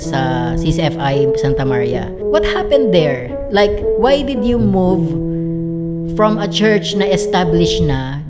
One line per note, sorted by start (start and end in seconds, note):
0.01 1.09 E3
1.10 1.61 A3
1.61 1.88 G#3
1.91 2.18 F#3
2.18 2.71 G#3
2.71 2.97 A3
2.97 3.24 B3
3.28 3.52 C#4
3.52 3.79 G#3
3.81 4.05 A3
4.05 4.32 F#3
4.34 4.57 B3
4.57 4.84 B2
4.86 6.88 E3
6.90 7.42 G#3
7.42 7.95 A3